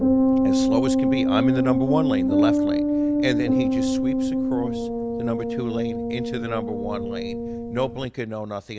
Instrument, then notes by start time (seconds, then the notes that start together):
tuba
0.00 C4
2.29 D4
3.46 C4
4.60 A#3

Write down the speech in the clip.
as slow as can be. I'm in the number one lane, the left lane. And then he just sweeps across the number two lane into the number one lane. No blinker, no nothing.